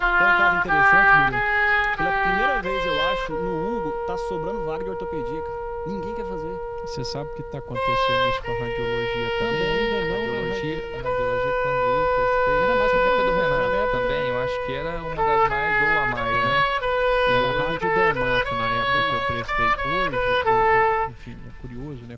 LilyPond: \new Staff \with { instrumentName = "oboe" } { \time 4/4 \tempo 4 = 91 f'4 g'4 gis'4 g'4 | c''4 ais'2.~ | ais'2.~ ais'8. c''16~ | c''8. ais'2.~ ais'16~ |
ais'8. b'2.~ b'16~ | b'2. a'8 gis'8~ | gis'8 cis''4 b'4. a'8 b'8 | cis''4. d''8 cis''8 b'8 a'4 | }